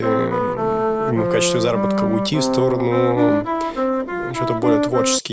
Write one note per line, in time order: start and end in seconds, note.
0.01 0.29 C4
0.29 0.56 B3
0.56 1.13 A3
1.15 1.72 F3
1.73 2.30 G3
2.31 2.89 C3
2.89 3.15 C4
3.15 3.44 D4
3.44 3.73 E4
3.75 4.04 C4
4.07 4.33 F4
4.33 4.61 E4
4.61 4.90 D4
4.92 5.19 C4